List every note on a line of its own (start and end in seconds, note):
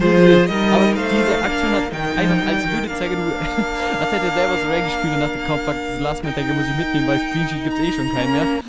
0.00 0.48 F3
0.00 0.48 F4
0.00 0.49 G#4
0.00 0.46 C5
0.46 0.96 G3
0.46 1.44 D#4
0.46 0.96 A#4
0.46 0.94 D#5
0.95 1.44 A3
0.95 1.44 C5
0.95 1.91 F5
1.44 1.91 A#3
1.44 1.89 D4
1.44 8.61 A#4
1.89 2.15 D#3
1.89 2.85 D#4
1.89 2.86 G5
2.16 2.40 F3
2.41 2.64 G3
2.64 2.87 D#3
2.86 6.23 A#3
2.86 6.25 D4
2.86 6.22 F5
6.23 8.16 D#4
6.23 8.15 D#4
6.23 7.67 G5
7.70 8.61 A#5
8.15 8.61 A#3
8.15 8.61 C#4